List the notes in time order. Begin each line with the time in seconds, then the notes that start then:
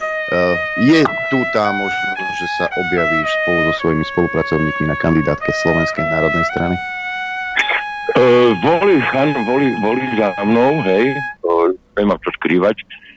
0.00 D#5
1.06 E5
1.63 F#5
2.15 G#5
2.71 F#5
2.97 E5
3.23 D#5
3.78 C#5
5.40 D#5
5.96 E5
6.49 F#5
7.57 G#5